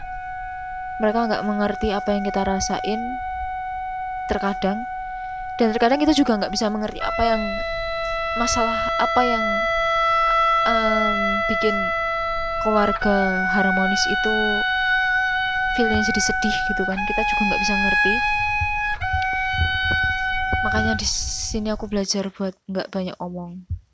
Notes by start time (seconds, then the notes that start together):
0.00 F#5
7.00 E5
13.00 F#5
16.96 G#5
19.00 F#5